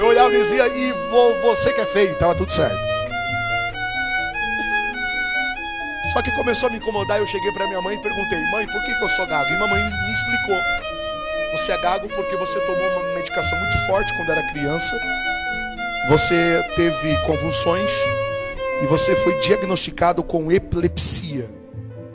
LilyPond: \new Staff \with { instrumentName = "violin" } { \time 4/4 \tempo 4 = 97 gis'4 cis''2. | dis''4 f''4 fis''4 gis''4 | fis''4 gis''2 ais''4~ | ais''4 gis''4 fis''4 f''4 |
fis''4 f''8 dis''2 cis''8~ | cis''4. f''4 gis''4 fis''8~ | fis''4. f''4. dis''4 | cis''2 c''2 | }